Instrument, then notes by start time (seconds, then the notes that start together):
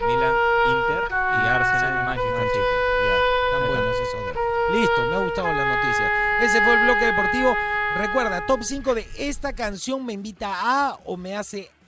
oboe
0.00 A#4
1.10 F#4
2.15 B4
4.35 A#4
5.43 G#4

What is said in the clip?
Milan, Inter y, Arsenal, Manchester, City. Ya, están Ahí buenos está. esos dos. Listo, me ha gustado las noticias. Ese fue el bloque deportivo. Recuerda, top 5 de esta canción me invita a o me hace